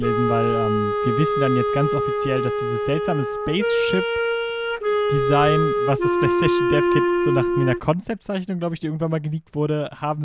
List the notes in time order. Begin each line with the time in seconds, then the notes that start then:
0.01 G#4
3.58 A#4
4.81 G#4
5.98 F4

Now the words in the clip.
lesen, weil ähm, wir wissen dann jetzt ganz offiziell, dass dieses seltsame Spaceship-Design, was das PlayStation Dev Kit so nach einer Konzeptzeichnung, glaube ich, die irgendwann mal geleakt wurde, haben